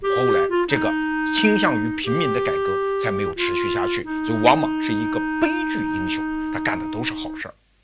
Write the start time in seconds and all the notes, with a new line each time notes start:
0.02 G4
0.49 F4
0.68 D#4
2.03 G4
3.35 F4
4.03 D#4